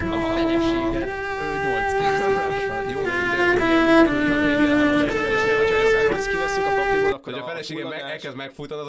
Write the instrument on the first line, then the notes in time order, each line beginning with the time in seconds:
cello
0.00 E4
1.02 G4
3.05 F4
3.59 E4
4.05 D4
5.08 A4
6.12 G4